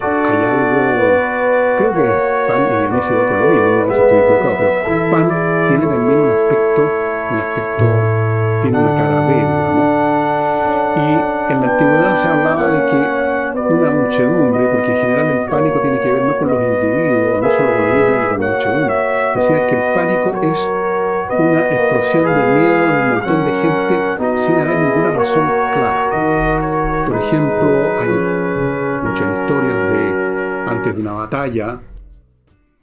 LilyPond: <<
  \new Staff \with { instrumentName = "trumpet" } { \time 4/4 \tempo 4 = 62 d''2 cis''4 d''4 | e''4. d''8 cis''2~ | cis''4 fis''2. | g''4 fis''4 d''4 dis''4 |
cis''4 dis''4 e''4 fis''8 e''8 | dis''4 cis''4 dis''4 f''4 | fis''4 dis''4 cis''4 dis''8 cis''8 | b'2 ais'2 | }
  \new Staff \with { instrumentName = "horn" } { \time 4/4 a'4 b'4 cis''4 b'4~ | b'4 a'8 gis'8 a'2~ | a'1 | b'4 cis''4 b'2 |
cis''4 b'2 cis''4 | b'4 ais'4 b'2 | ais'4 fis'8 gis'8 ais'2 | gis'2 fis'2 | }
  \new Staff \with { instrumentName = "trombone" } { \time 4/4 fis'1 | b4 e'2.~ | e'4 d'2.~ | d'4 cis'4 fis'2~ |
fis'2 gis'4 fis'4~ | fis'2. gis'4 | cis'4 dis'8 e'8 fis'2 | dis'4 cis'2. | }
  \new Staff \with { instrumentName = "tuba" } { \time 4/4 d'4 b4 ais4 b8 a8 | gis8 fis8 e4 a2 | a,4 d4 d'4 cis'4 | b4 ais4 b2 |
ais4 b4 ais8 gis8 ais4 | b4 fis4 b8 ais8 gis4 | fis4 b4 ais4 dis4 | gis8 fis8 f8 cis8 fis2 | }
>>